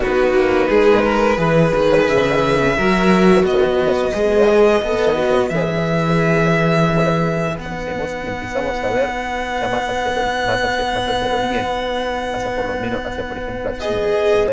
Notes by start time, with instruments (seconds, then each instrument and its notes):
0.00 cello B3, viola D#4, violin F#4 B4
0.33 cello A#3
0.68 cello G#3, violin G#4
1.04 violin A#4
1.36 cello E3, viola G#4, violin B4
1.75 cello D#3
2.06 cello C#3, violin E5
2.77 cello F#3, viola F#4, violin A#4
3.43 cello B3, violin B4 D#5
4.13 cello G#3, viola G#4
4.82 cello B3, viola A4
5.16 viola F#4
5.49 cello E3, viola G#4, violin E5
7.57 cello B3, viola D#4, violin F#5
13.80 viola G#4, violin D#5